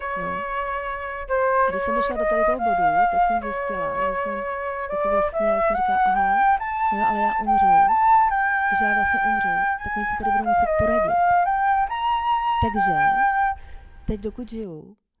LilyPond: \new Staff \with { instrumentName = "flute" } { \time 4/4 \tempo 4 = 141 cis''2. c''4 | cis''4 dis''4 f''2 | cis''2.~ cis''8 d''8~ | d''8 e''4 fis''4 g''4 a''8~ |
a''4. g''4 a''4 g''8~ | g''2. gis''4 | g''8 f''8 dis''4 f''4 g''4 | ais''2 g''2 | }